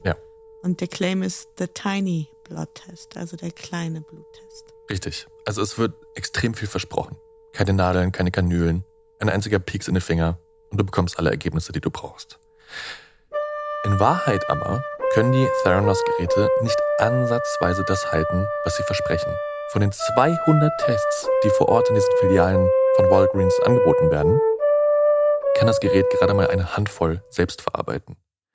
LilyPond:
\new Staff \with { instrumentName = "horn" } { \time 4/4 \tempo 4 = 72 a'1~ | a'1~ | a'1~ | a'1 |
d''2 c''4 ais'8 c''8 | d''1 | e''4 d''8 c''8 b'4 c''4 | b'4 a'8 d''4 cis''8 b'4 | }